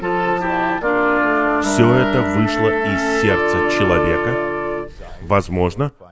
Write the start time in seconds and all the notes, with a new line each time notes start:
0.00 F3 F4 A4 A5
0.39 E4 G4
0.80 A#3 D4 F4 D5
1.22 A3
1.62 G3 A#4 E5
2.43 A3 A4
2.82 C#4
3.25 D3 F4 D5